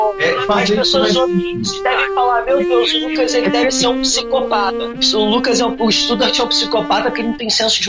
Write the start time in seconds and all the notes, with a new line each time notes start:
0.00 G4
0.81 F4
1.65 G4
2.48 F4
2.86 D#4
3.28 D4
3.68 C4
4.13 A#3
4.95 C4
5.77 D4